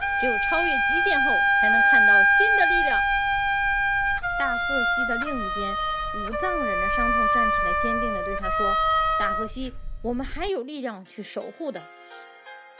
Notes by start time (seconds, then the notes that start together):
0.00 G5
4.22 F5
5.25 D#5
6.32 D5
8.41 D#5